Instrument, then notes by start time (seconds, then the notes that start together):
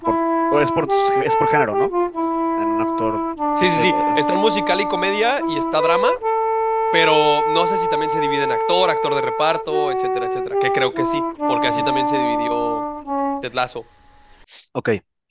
saxophone
0.02 E4
0.86 G4
1.24 A4
1.69 G4
1.88 F4
2.11 E4
3.35 D4
5.35 E4
5.76 B4
6.20 A4
9.65 F#4
10.48 G4
10.91 E4
11.35 D4
13.02 C#4